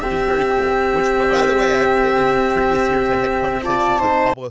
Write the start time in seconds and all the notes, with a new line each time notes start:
0.00 C4 G4 E5 G5
3.62 F4 D5 A5
3.98 D#4 C5